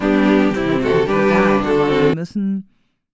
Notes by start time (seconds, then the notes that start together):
0.00 G3 B3 D4 G4
0.53 C3 C4 E4
0.81 F#4 A4
1.06 G3 D4 G4 B4
1.61 D3 F#4 A4
1.88 C4